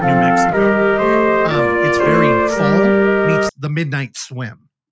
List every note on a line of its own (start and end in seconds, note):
0.00 0.50 F3
0.00 0.51 C4
0.00 0.51 A4
0.00 0.51 F5
0.51 1.00 G3
0.51 1.49 G4
0.51 0.98 A#4
0.51 1.51 D#5
0.98 1.50 A3
0.98 1.48 C5
1.49 2.01 A#3
1.49 2.49 F4
1.49 1.99 D5
1.55 3.04 D5
1.99 2.54 A3
1.99 2.49 C5
2.51 3.49 G3
2.51 3.49 G4
2.51 3.49 A#4
3.04 3.49 D#5